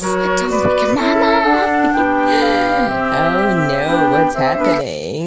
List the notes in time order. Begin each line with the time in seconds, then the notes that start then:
0.00 F#3 F#4 A#4 C#5
0.49 B3 B4 D5
0.96 C#4 E4 A4 E5
1.43 D4 F#5
1.93 B3 G4 G5
2.41 F5
2.86 C4 E5
3.84 B3 D4 G5
4.34 C4 E5
4.56 B3 D4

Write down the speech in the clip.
Don't wake up Mama. Oh no, what's happening?